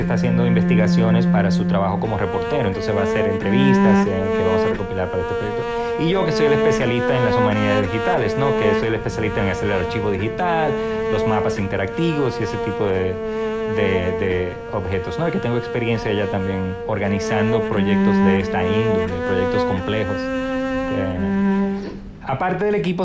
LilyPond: \new Staff \with { instrumentName = "cello" } { \time 4/4 \tempo 4 = 88 f2. ais4 | a4 g4 a4 ais4~ | ais4 a4 b4 c'8 ais8 | a4 ais2 a4~ |
a4 ais2 a4~ | a4 ais2.~ | ais4 a4 g4 a4 | b4 c'2 g4 | }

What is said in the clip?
está haciendo investigaciones para su trabajo como reportero, entonces va a hacer entrevistas eh, que vamos a recopilar para este proyecto. Y yo que soy el especialista en las humanidades digitales, ¿no? que soy el especialista en hacer el archivo digital, los mapas interactivos y ese tipo de, de, objetos, ¿no? que tengo experiencia ya también organizando proyectos de esta índole, proyectos complejos. aparte del equipo